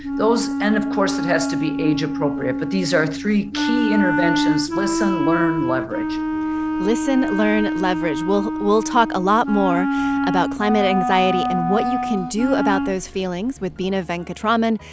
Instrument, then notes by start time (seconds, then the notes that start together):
clarinet
0.00 C#4
3.53 D4
4.67 E4
5.90 D#4
9.42 C#4
10.57 B3
12.34 C#4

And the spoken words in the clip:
Those and of course it has to be age appropriate but these are three key interventions. Listen learn leverage Listen, learn, leverage. We'll we'll talk a lot more about climate anxiety and what you can do about those feelings with Bina Venkataraman.